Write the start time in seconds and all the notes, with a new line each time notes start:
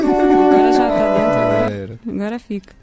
0.00 D4 F#4 F#5
0.86 G#3 B4 E5